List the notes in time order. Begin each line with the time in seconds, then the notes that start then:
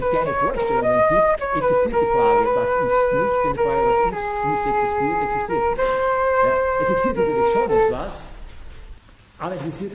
0.00 B4
0.25 C#5
0.56 A#4
0.81 D#5
1.39 C#5
1.61 B4
1.91 A#4
2.44 B4
3.56 A#4
4.11 G#4
5.48 A#4
5.77 C5
7.15 A#4
7.68 A4